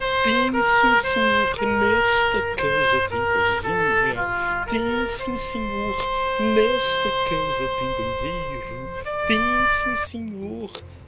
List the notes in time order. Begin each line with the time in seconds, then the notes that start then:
0.00 C5
0.53 A#4
1.03 C5
1.57 A#4
2.57 C5
3.10 A#4
3.63 A4
4.15 F4
4.66 A#4
5.19 C5
9.04 D5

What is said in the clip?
tem sim, senhor, nesta casa tem cozinha. Tem sim, senhor, nesta casa tem banheiro. Tem sim, senhor,